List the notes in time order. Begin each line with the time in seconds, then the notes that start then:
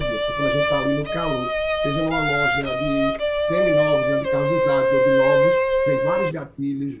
0.00 D5
1.05 D#5
2.10 F5
2.65 D#5
3.19 D5
4.23 C5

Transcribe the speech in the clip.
dia, porque quando a gente está ali no calor, seja numa loja de semi-novos, né, de carros usados ou de novos, vem vários gatilhos,